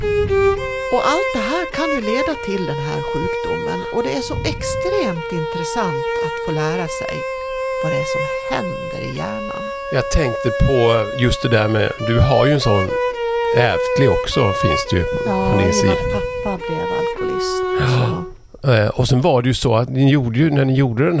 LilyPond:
\new Staff \with { instrumentName = "violin" } { \time 4/4 \tempo 4 = 105 gis'8 g'8 c''2 cis''8 c''8 | ais'1 | c''4 ais'2. | c''1 |
cis''1~ | cis''4 d''4 cis''8 b'8 ais'4 | b'4 cis''4 b'2~ | b'4 ais'4 fis'2 | }